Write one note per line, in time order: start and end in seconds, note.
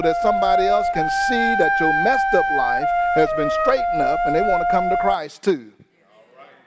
0.00 0.93 F5
0.93 2.80 G5
2.80 3.26 F5
3.26 3.72 D#5
3.75 5.14 F5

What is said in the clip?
that somebody else can see that your messed up life has been straightened up and they want to come to Christ too.